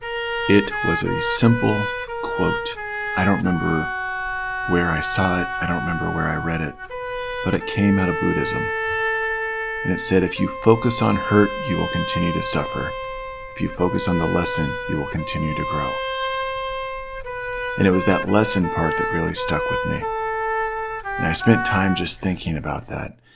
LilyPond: \new Staff \with { instrumentName = "oboe" } { \time 4/4 \tempo 4 = 87 ais'4 gis'8 ais'8 b'4 ais'4 | gis'4 fis'2.~ | fis'2 b'4 a'4~ | a'2. c''4~ |
c''1 | b'2 c''2~ | c''4 b'4 c''8 b'8 a'4 | b'4 a'4. g'8 fis'4 | }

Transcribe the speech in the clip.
It was a simple quote. I don't remember where I saw it. I don't remember where I read it, but it came out of Buddhism. And it said, if you focus on hurt, you will continue to suffer. If you focus on the lesson, you will continue to grow. And it was that lesson part that really stuck with me. And I spent time just thinking about that.